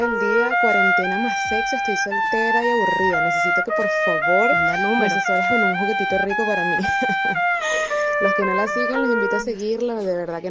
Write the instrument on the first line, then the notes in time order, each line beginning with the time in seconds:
trumpet
0.00 A#4
0.50 F5
1.02 G5
2.10 A5
2.61 A#5
3.12 F5
3.69 D#5
4.21 F5
4.72 G5
5.25 F5
5.73 G5
6.29 G#5
6.82 G5
7.34 F5
7.61 D#5
7.89 D5
8.41 C5
8.66 D5
8.94 A#4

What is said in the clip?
del día, cuarentena más sexo, estoy soltera y aburrida. Necesito que por favor me asesores con un juguetito rico para mí. Los que no la siguen, los invito a seguirla, de verdad que